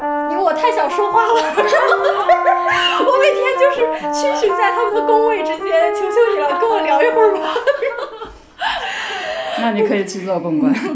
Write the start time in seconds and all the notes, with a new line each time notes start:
0.00 D4
0.44 D#4
0.89 F4
1.32 D#4
1.58 F4
1.80 G4
2.23 F4
3.12 G4
3.54 F4
3.79 D#4
4.00 D4
4.48 F4
4.93 D4
5.36 D#4
5.59 G4
5.80 G#4
6.23 G4
6.48 F4
6.69 D#4